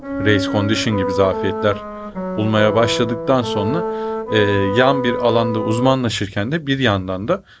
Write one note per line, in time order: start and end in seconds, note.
0.00 0.85 C#4
0.90 1.30 B3
1.30 1.68 A3
1.68 2.10 G#3
2.14 2.53 F#3
2.53 3.37 E3
3.41 4.25 A3
4.25 5.94 B3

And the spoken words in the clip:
Race Condition gibi zafiyetler bulmaya başladıktan sonra e, yan bir alanda uzmanlaşırken de bir yandan da